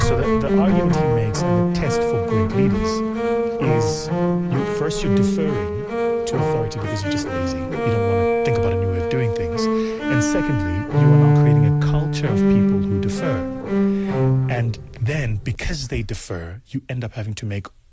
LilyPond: \new Staff \with { instrumentName = "double bass" } { \time 4/4 \tempo 4 = 132 ais8 a8 g8 f8 dis4 f4 | ais4 a8 g8 a4 ais4 | dis4 f4 gis4 g4 | gis4 ais4 dis4 dis'8 d'8 |
c'4 ais2.~ | ais4 a4 d'2 | d2. g4~ | g4 c'4 g4 c4 | }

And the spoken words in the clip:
So the, the argument he makes and the test for great leaders is you, first, you're deferring to authority because you're just lazy. Hmm. You don't want to think about a new way of doing things. And secondly, you are now creating a culture of people who defer. And then, because they defer, you end up having to make